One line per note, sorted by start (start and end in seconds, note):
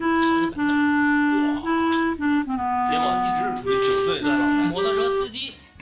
0.00 0.51 E4
0.55 1.62 D4
1.62 2.16 E4
2.17 2.44 D4
2.45 2.56 C4
2.56 3.63 B3
3.63 4.17 G4
4.19 4.73 D4
4.74 5.27 G4